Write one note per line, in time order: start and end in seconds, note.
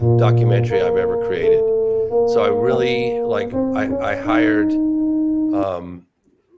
0.00 0.69 A#2
0.69 1.40 A#3
1.41 2.10 A3
2.10 3.51 A#3
3.53 3.88 C4
3.89 4.24 C#4
4.24 5.63 D#4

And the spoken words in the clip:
documentary I've ever created. So I really like I I hired um